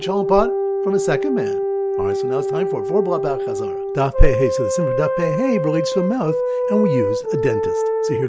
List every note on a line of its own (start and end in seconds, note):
0.00 4.12 G4
4.12 6.19 C5
6.21 7.23 B4
7.23 8.27 A4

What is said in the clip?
chalon pot from a second man. All right, so now it's time for four blood back chazara. Daf pei So the sim for daf pei relates to a mouth, and we use a dentist. So here